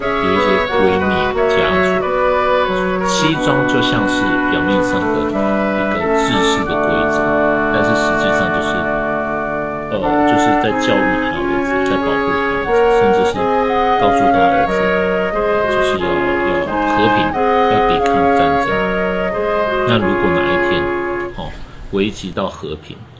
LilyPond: <<
  \new Staff \with { instrumentName = "flute" } { \time 4/4 \tempo 4 = 90 e''4 fis''4 e''4 d''4 | cis''4 b'2. | e''4. d''2~ d''8~ | d''2. fis''4 |
gis''2. fis''4 | gis''8 fis''8 f''4 dis''2 | cis''4 gis''4 fis''4 f''4 | dis''2 cis''2 | }
  \new Staff \with { instrumentName = "oboe" } { \time 4/4 cis''4. b'8 cis''4 b'4~ | b'8 ais'8 fis'2. | b'4 a'4 fis'2~ | fis'2. a'4 |
gis'4 cis''2. | dis''4. cis''4. c''4 | gis'4 c''4 dis''4 cis''4~ | cis''4 c''4 gis'2 | }
  \new Staff \with { instrumentName = "clarinet" } { \time 4/4 gis'4 fis'2.~ | fis'8. e'16 d'2.~ | d'4 cis'4 a2~ | a2. d'4 |
dis'4 f'8 fis'8 gis'4 ais'4 | gis'4. ais'16 b'16 ais'4 gis'8 fis'8 | f'4 dis'4 gis'2 | ais'4 gis'8 fis'8 f'2 | }
  \new Staff \with { instrumentName = "bassoon" } { \time 4/4 cis'8 b8 ais8 gis8 ais8 fis8 b4 | fis4 b,2 b8 a8 | g4 a4 d2~ | d2. d'4 |
c'4 cis'2 ais4 | c'4 cis'4 fis4 gis4 | cis4 gis4 c'4 cis'4 | fis4 gis4 cis2 | }
>>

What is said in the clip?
有一些规念枷锁。西装就像是表面上的一个制式的规则，但是实际上就是，呃，就是在教育他儿子，在保护他儿子，甚至是告诉他儿子，呃，就是要要和平，要抵抗战争。那如果哪一天，哦，危及到和平，